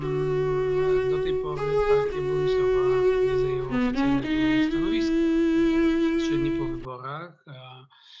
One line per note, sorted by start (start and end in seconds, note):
0.02 1.56 F#4
1.56 2.09 G#4
2.11 3.69 F#4
3.69 3.94 B3
3.94 4.20 C#4
4.24 4.70 D#4
4.70 6.81 E4